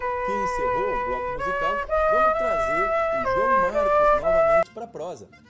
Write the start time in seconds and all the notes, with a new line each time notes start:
0.00 B4
1.38 C#5
1.88 D#5
2.33 E5
3.24 C5
3.73 D5
4.22 E5